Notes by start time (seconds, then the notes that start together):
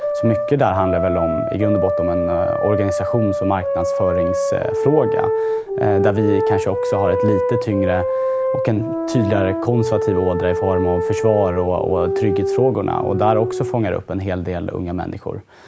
0.00 D5
0.59 E5
1.59 D5
3.60 C#5
4.61 A4
5.66 G4
6.14 A4
6.65 B4
7.69 C5
8.70 E4
9.69 A4
11.74 G4
12.77 F#4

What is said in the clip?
Så mycket där handlar väl om, i grund och botten om en eh, organisations och marknadsföringsfråga. Eh, där vi kanske också har ett lite tyngre och en tydligare konservativ ådra i form av försvar och, och trygghetsfrågorna och där också fångar upp en hel del unga människor.